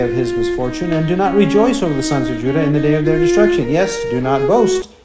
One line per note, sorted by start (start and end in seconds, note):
0.00 0.60 F4
0.61 1.21 D#4
1.23 1.83 C#4
1.83 2.43 D#4
2.44 2.74 C#4
2.74 3.03 D#4
3.03 3.62 F4
3.62 4.22 A#4
4.22 4.52 G#4
4.52 4.82 F#4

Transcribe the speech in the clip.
of his misfortune, and do not rejoice over the sons of Judah in the day of their destruction. Yes, do not boast